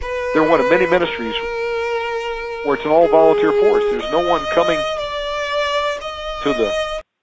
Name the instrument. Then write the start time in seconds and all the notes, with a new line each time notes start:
violin
0.01 B4
1.00 A#4
3.01 G#4
3.99 D#5
4.98 D5
6.00 D#5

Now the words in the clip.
they're one of many ministries where it's an all volunteer force. There's no one coming to the